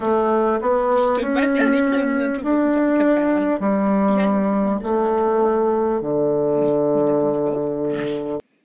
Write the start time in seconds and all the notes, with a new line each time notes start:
0.00 A3
0.61 B3
1.21 C#4
2.43 D4
3.60 G3
4.82 A3
6.01 D3